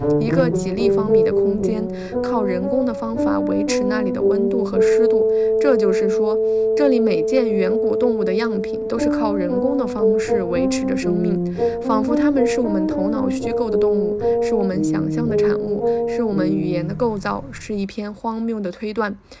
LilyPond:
\new Staff \with { instrumentName = "tuba" } { \time 4/4 \tempo 4 = 114 d8 e8 fis8 g8 a8 g8 fis4 | b4 cis'4 d'4 b4 | g4 a2.~ | a1~ |
a4 d'4 b4 a8 ais8 | c'4 f4 ais8 c'8 d'8 ais8 | dis'8 d'8 c'8 ais8 gis4 ais4 | dis4 gis4 ais4 dis4 | }